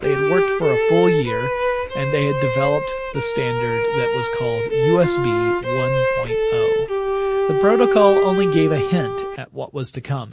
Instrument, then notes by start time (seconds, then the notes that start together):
violin
0.02 G4
0.61 A4
1.24 B4
1.89 C5
3.13 A#4
4.69 A4
5.01 F4
5.63 C5
6.28 A4
6.88 G4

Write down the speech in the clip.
They had worked for a full year and they had developed the standard that was called USB 1.0. The protocol only gave a hint at what was to come.